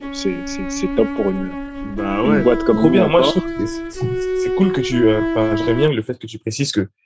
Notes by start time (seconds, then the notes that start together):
0.00 C#4
1.96 E4
3.95 F#4
4.91 E4